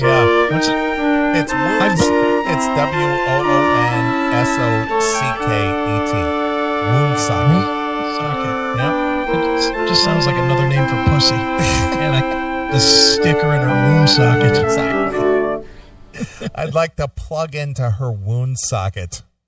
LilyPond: <<
  \new Staff \with { instrumentName = "trumpet" } { \time 4/4 \tempo 4 = 123 d''4 g''2 a''4 | ais''2 a''4 ais''4 | a''2~ a''8 g''8 fis''4~ | fis''1~ |
fis''2 g''2 | a''2 g''2~ | g''2. fis''4 | g''8 fis''16 g''16 fis''4 e''4 d''4 | }
  \new Staff \with { instrumentName = "viola" } { \time 4/4 ais'2. c''4 | ais'4 c''2 d''4 | e''2 cis''4 d''4~ | d''1~ |
d''2. c''4~ | c''1~ | c''2 a'2 | b'4 a'4. g'8 fis'4 | }
  \new Staff \with { instrumentName = "clarinet" } { \time 4/4 f'4 dis'4 d'4 dis'4 | f'4 c'4 f'2 | e'2 a'2~ | a'1~ |
a'2 d'4 e'4 | f'2 e'2~ | e'2. d'4~ | d'2 cis'4 a4 | }
  \new Staff \with { instrumentName = "bassoon" } { \time 4/4 ais4 dis'4 d'4 c'4 | d'4 e'4 f'4 d'4 | cis'2 a4 d'4~ | d'1~ |
d'4 c'4 b4 ais4 | a8 g8 f4 c'2~ | c'2 cis'4 d'4 | g4 a8 g8 a8 g,8 d4 | }
>>